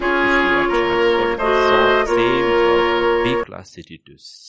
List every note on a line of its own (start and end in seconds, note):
0.00 0.68 C#4
0.00 1.37 F4
0.00 0.68 G#4
0.00 1.38 C#5
0.68 1.37 A#3
0.68 1.37 A#4
1.37 2.06 A3
1.37 2.05 F#4
1.37 2.05 C5
1.37 2.06 D#5
2.05 3.44 A#3
2.05 3.43 F4
2.05 3.43 A#4
2.05 3.44 C#5